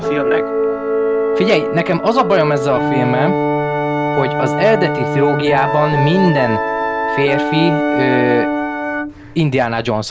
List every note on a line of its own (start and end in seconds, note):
0.00 2.73 A3
0.00 2.73 C#4
0.00 9.09 A4
0.00 2.72 E5
2.72 5.46 D3
2.72 5.46 D4
2.72 5.45 F#5
5.45 7.26 C#4
5.45 5.92 E4
5.45 7.27 A5
5.94 6.34 D4
6.34 7.25 E4
7.26 9.07 D4
7.26 9.08 D4
7.26 9.08 F#5